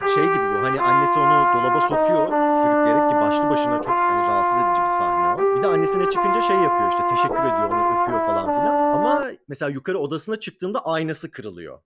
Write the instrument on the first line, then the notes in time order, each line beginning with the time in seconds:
trombone
0.01 G4
0.78 F4
1.91 D#4
2.29 D4
3.88 F4
5.37 G4
6.14 F4
7.32 E4
7.70 F4
8.08 E4
8.44 D4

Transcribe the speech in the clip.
Şey gibi bu hani annesi onu dolaba sokuyor sürükleyerek ki başlı başına çok hani rahatsız edici bir sahne o. Bir de annesine çıkınca şey yapıyor işte teşekkür ediyor onu öpüyor falan filan. Ama mesela yukarı odasına çıktığında aynası kırılıyor.